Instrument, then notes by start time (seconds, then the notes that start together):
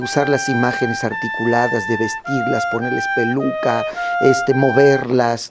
clarinet
0.00 G5
1.09 A5
2.24 F5
2.79 G5
3.37 D#5
3.94 F5
4.48 G5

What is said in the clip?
usar las imágenes articuladas, de vestirlas, ponerles peluca, este, moverlas,